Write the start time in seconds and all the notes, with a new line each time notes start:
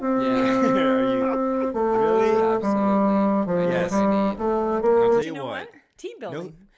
0.00 C4
1.73 A3
2.61 G3
3.45 F3
3.89 G3
4.38 A3
4.81 A#3